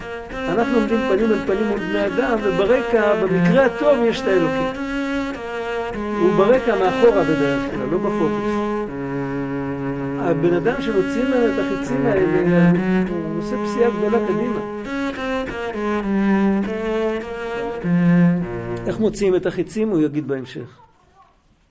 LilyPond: \new Staff \with { instrumentName = "cello" } { \time 4/4 \tempo 4 = 101 ais8 c'8 cis'8 c'8 cis'8 ais8 dis'8 cis'8 | c'8 ais8 a8 f8 ais4 c'4 | cis'4 ais4 gis4 ais8 c'8 | cis'4 gis2 cis4~ |
cis2 cis'2 | cis8 dis8 f8 fis8 gis2~ | gis4 cis'8 c'8 ais8 gis8 g4 | a4 ais4 f4 ais,4 | }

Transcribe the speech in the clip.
אנחנו עומדים פנים אל פנים מול בני אדם, וברקע, במקרה הטוב, יש את האלוקים. הוא ברקע מאחורה בדרך כלל, לא בפוקוס. הבן אדם שמוציא ממנו את החיצים האלה, אז הוא, הוא עושה פסיעה גדולה קדימה. אבל איך? איך מוציאים את החיצים, הוא יגיד בהמשך.